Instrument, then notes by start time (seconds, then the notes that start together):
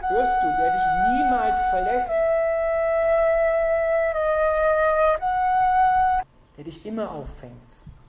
flute
0.00 F#5
2.06 E5
4.13 D#5
5.19 F#5